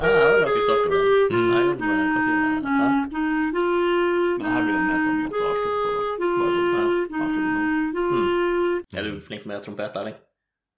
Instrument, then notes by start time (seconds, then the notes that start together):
clarinet
0.02 A#4
0.45 G#4
0.89 G4
1.30 F4
1.78 D#4
2.61 C#4
3.11 D#4
3.52 F4
4.40 D#4
5.29 G#4
6.18 F4
7.09 D#4
7.92 F4